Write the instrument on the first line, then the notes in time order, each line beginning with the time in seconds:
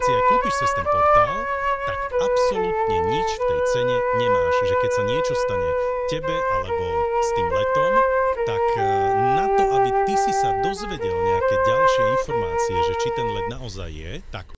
flute
0.00 B4
0.41 C#5
0.85 D5
1.25 C#5
2.11 B4
2.54 A4
3.38 B4
6.22 C5
6.67 A#4
7.50 C5
8.35 A#4
8.77 G4
10.76 G#4
10.99 A#4
11.40 C5
12.28 A#4